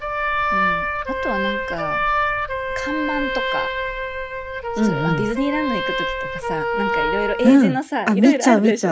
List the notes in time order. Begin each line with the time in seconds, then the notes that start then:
0.00 D5
1.05 C5
1.77 D5
2.48 C5
4.63 A#4
5.35 C5
6.42 A#4